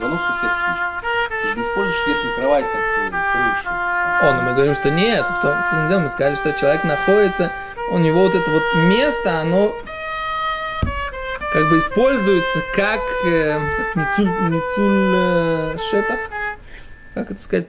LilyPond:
\new Staff \with { instrumentName = "oboe" } { \time 4/4 \tempo 4 = 116 f'2 ais'8 a'8 ais'4~ | ais'4 a'4 g'4 f'4~ | f'4 g'4 f'2 | g'2. ais'4~ |
ais'2. dis''4~ | dis''4 cis''8 c''8 d''4 c''4~ | c''4 b'4 a'4 g'8 a'8 | b'2~ b'8 a'4 gis'8 | }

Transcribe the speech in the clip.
равно в суке спишь. Ты же не используешь верхнюю кровать как э, крышу. Там, О, но мы говорим, что нет. В том, в том деле мы сказали, что человек находится, у него вот это вот место, оно как бы используется как, э, как ницуль, ницуль э, шетах, как это сказать